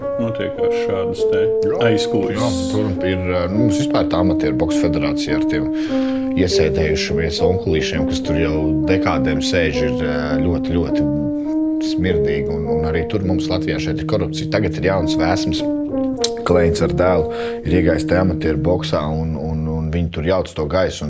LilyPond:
\new Staff \with { instrumentName = "tuba" } { \time 4/4 \tempo 4 = 102 cis'4 ais4 a4 ais4 | c'4 cis'4 d'4 dis'4 | d'4 dis'4 c'4 g4 | gis8 ais8 g8 c'8 d'8 dis'8 d'8 c'8~ |
c'8 b4 c'4 d'4 dis'8~ | dis'8 gis4 ais4 dis4.~ | dis4. dis'4 d'8 c'8 ais8 | gis8 f8 ais4 dis2 | }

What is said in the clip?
notiek šādas aizkulisēs. Protams, ir nu, mums vispār tā amatieru boxe federācija ar tiem iesēdējušamies onkulīšiem, kas tur jau dekādēm sēž, ir ļoti, ļoti smirdīgi. Un, un arī tur mums Latvijā ir korupcija. Tagad ir jauns vēsmas. Klēns ar dēlu ir iegājis tajā amatieru boxā, un, un, un viņi tur jauc to gaisu.